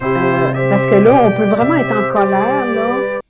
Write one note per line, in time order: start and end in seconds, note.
0.00 1.06 C3
0.00 0.54 E4
0.00 0.54 G4
0.00 0.53 C5
0.54 3.21 G4
0.54 1.05 C5
0.54 1.06 E5
1.05 1.59 B2
1.05 1.85 D5
1.05 1.59 G5
1.60 2.12 C3
1.60 2.13 E5
1.85 2.66 C5
2.12 3.19 G3
2.12 3.21 D5
2.70 3.21 B4